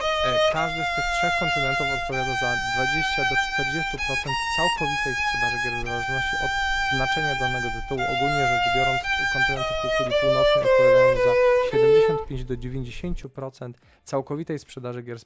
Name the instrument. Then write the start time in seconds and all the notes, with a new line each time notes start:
violin
0.00 D#5
0.56 F5
2.11 G5
3.98 G#5
4.26 A#5
4.77 G#5
5.85 G5
7.97 F5
9.03 G5
9.56 D#5
10.10 D5
10.63 C5
11.15 B4
11.71 A4